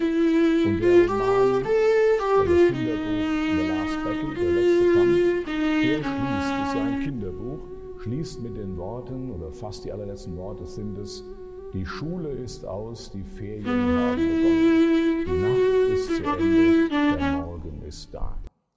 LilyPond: \new Staff \with { instrumentName = "viola" } { \time 4/4 \tempo 4 = 110 e'4. f'8 g'4 a'4 | g'8 f'8 dis'2. | f'2 dis'4 cis'4~ | cis'4 fis'2.~ |
fis'1~ | fis'1~ | fis'4 b4 e'2 | fis'4. e'16 d'16 e'4 d'8 cis'8 | }